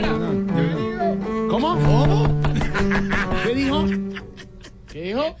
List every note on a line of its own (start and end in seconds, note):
0.00 0.25 A3
0.25 0.49 G3
0.49 0.74 E3
0.74 0.97 A3
0.97 1.22 G3
1.24 1.73 A3
1.73 2.71 D3
2.71 3.21 G3
3.22 3.68 F#3
3.68 4.18 G3